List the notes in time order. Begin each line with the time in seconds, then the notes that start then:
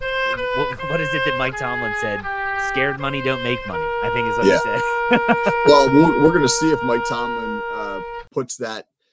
0.00 C5
0.36 B4
0.78 C5
1.51 G#4
2.23 G4
2.99 C5
3.72 A#4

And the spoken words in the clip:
what, what is it that Mike Tomlin said? Scared money don't make money. I think is what yeah. he said. well, we're, we're going to see if Mike Tomlin uh, puts that